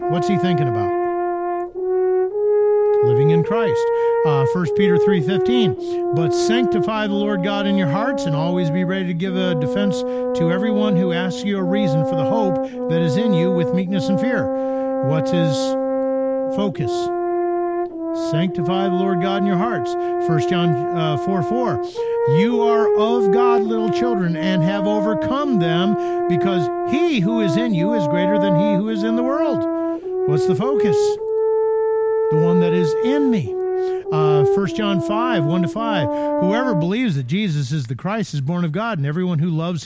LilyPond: \new Staff \with { instrumentName = "horn" } { \time 4/4 \tempo 4 = 52 f'4. fis'8 gis'4 ais'4 | gis'8 fis'8 f'4 cis'2 | b2 c'4 b4 | c'2~ c'8 f'4 e'8 |
f'2. ais'8 gis'8 | g'8 f'8 dis'4 f'4. e'8 | d'4 e'4 fis'8 gis'8 a'4~ | a'4 fis'8 g'8 e'4 d'4 | }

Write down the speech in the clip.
What's he thinking about? Living in Christ. Uh, 1 Peter 3.15, but sanctify the Lord God in your hearts and always be ready to give a defense to everyone who asks you a reason for the hope that is in you with meekness and fear. What's his focus? Sanctify the Lord God in your hearts. 1 John uh, 4 4. You are of God, little children, and have overcome them because he who is in you is greater than he who is in the world. What's the focus? The one that is in me. Uh, 1 John 5, 1 to 5. Whoever believes that Jesus is the Christ is born of God, and everyone who loves